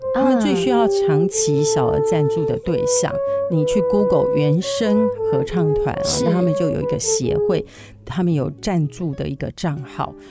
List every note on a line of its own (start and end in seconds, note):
0.00 0.44 C5
0.45 1.31 G4
1.31 2.62 A4
2.63 3.07 B4
3.07 3.50 C#5
3.50 4.59 B4
4.61 4.83 C#5
4.83 5.16 B4
5.16 5.48 A4
5.48 5.92 G#4
5.92 6.12 C#5
6.12 6.34 B4
6.34 6.78 C#5
6.79 7.01 B4
7.04 7.23 A4
7.23 7.66 G#4